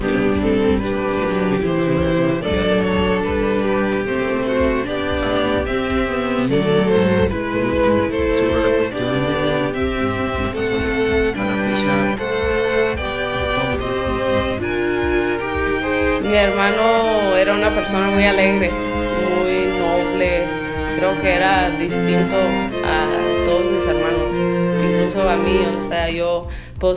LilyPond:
<<
  \new Staff \with { instrumentName = "violin" } { \time 4/4 \tempo 4 = 74 g'8 a'8 b'4 c''4 d''8 cis''8 | b'4 c''4 d''4 e''4 | d''8 c''8 b'4 c''4 d''4 | e''4 fis''4 g''4 fis''4 |
g''4 dis''4 gis''4 g''4 | f''4 g''2 f''4~ | f''4 g''2 f''4 | dis''4 d''4 c''4 ais'4 | }
  \new Staff \with { instrumentName = "violin" } { \time 4/4 d'4 g'2 a'4~ | a'8 g'4 fis'8 g'2 | a'4 b'4 a'4 g'4~ | g'4 a'4 b'4 c''4 |
d''4 c''4 ais'4. c''8 | d''4 dis''4. ais'8 c''4 | ais'2. a'8 ais'8 | c''4. ais'4 a'8 g'4 | }
  \new Staff \with { instrumentName = "viola" } { \time 4/4 b8 c'8 d'4 e'4 d'4~ | d'4 c'4 d'4 c'8 b8 | a4 e'2 d'4 | c'2 d'4 a'4 |
g'2 f'4 g'8 gis'8 | ais'2 dis'2 | d'4 dis'4 d'4 c'4 | f'2~ f'8 dis'8 d'4 | }
  \new Staff \with { instrumentName = "cello" } { \time 4/4 g4. fis8 e4 fis4 | g4 a4 b4 c'4 | fis4 gis4 a4 b4 | c'4 a4 g4 a4 |
b4 c'4 d'4 dis'4 | ais4 dis'4 g4 gis4 | ais4 dis2 f8 g8 | a4 ais4 f4 g4 | }
>>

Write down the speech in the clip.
eres mucho más ambiciosa y está bien, es una, es una cualidad de la gente exitosa, está bien. Y eh, por último, sobre la cuestión de eh, lo que le pasó a Alexis, a la fecha, lo- todos los días, ¿cómo te motiva? mi hermano era una persona muy alegre, muy noble, creo que era distinto a todos mis hermanos, incluso a mí, o sea, yo puedo